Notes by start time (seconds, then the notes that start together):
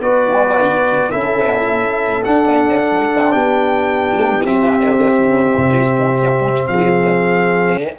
0.00 B3 F#4 B4 D5
1.11 C#4 E4 A4 E5
2.23 D4 F#5
3.31 B3 G4 G5
4.44 C4 E5
5.56 C3
6.67 F3 G#4 F5